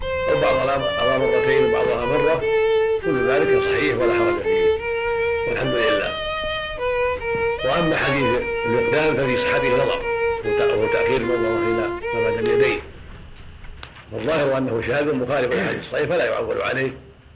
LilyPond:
\new Staff \with { instrumentName = "violin" } { \time 4/4 \tempo 4 = 150 c''2 d''4 a'4~ | a'4 b'4 a'4. g'8~ | g'2 f'4 a'4 | ais'2 d''4 dis''4~ |
dis''4 b'4 ais'4 dis''4 | cis''8 b'8 ais'2 b'4~ | b'4 ais'4 gis'4 ais'4 | f'2 ais'4 gis'4 | }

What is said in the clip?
أو بعض الاعضاء مرتين وبعضها مرة. كل ذلك صحيح ولا حرج فيه. والحمد لله. وأما حديث المقدام ففي صحته نظر وهو تأخير المضمضه إلى ما بعد اليدين. والظاهر أنه شاذ مخالف للحديث الصحيح فلا يعول عليه.